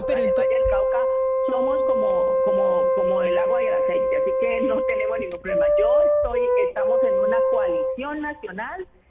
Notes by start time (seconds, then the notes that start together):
0.00 C5
5.47 D5
6.30 B4
6.75 C5